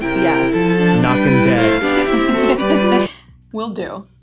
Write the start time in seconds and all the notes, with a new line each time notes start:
0.00 C3 E4 A#4 G5
0.52 F3 A4 A5
0.78 D4
1.02 G3 B4 G5
1.30 E4
1.56 A3 C5 F5
1.79 B3 D4 G4
2.05 C4 E4 E5
2.32 F#4 A4
2.57 G3 G4 B4 D5
2.81 F4